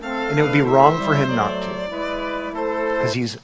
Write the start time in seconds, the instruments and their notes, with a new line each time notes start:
0.00 bassoon A3, saxophone C4, oboe A4, violin F5
0.33 saxophone D4, oboe B4
0.60 saxophone E4, oboe C5
0.67 violin E5
0.97 bassoon G3
1.26 bassoon F#3, saxophone A3, violin D5
1.87 bassoon G#3, saxophone E4, oboe B4
2.52 bassoon A3, oboe A4, violin C5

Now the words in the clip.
And it would be wrong for him not to. Because he's